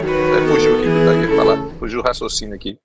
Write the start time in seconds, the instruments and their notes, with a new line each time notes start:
0.00 cello D#3, viola F#3, violin F#4
0.07 violin B4
0.43 viola B3, violin A4
0.84 cello E3, violin E4 G#4
1.26 cello C#3, viola A3, violin A4